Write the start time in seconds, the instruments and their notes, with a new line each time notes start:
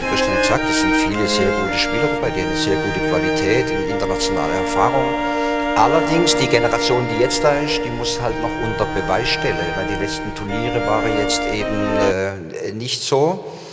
0.00 cello C4, viola D#4, violin C5 G#5
0.30 cello D4
0.54 cello D#4, violin A#4 G5
1.10 cello G#3, violin C5 F5
1.67 cello A#3, viola D4, violin A#4
2.21 cello D#3, viola D#4, violin G5
3.85 cello A#3, viola D4, violin F5
8.28 cello D#3, viola D#4, violin G5
10.47 cello A#3, viola D4, violin F5
11.58 cello C4, viola D#4, violin D#5
11.84 violin A4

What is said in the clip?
Der Christian hat gesagt, es sind viele sehr gute Spieler dabei, die haben eine sehr gute Qualität in internationaler Erfahrung. Allerdings, die Generation, die jetzt da ist, die muss halt noch unter Beweis stellen, weil die letzten Turniere waren jetzt eben äh, nicht so.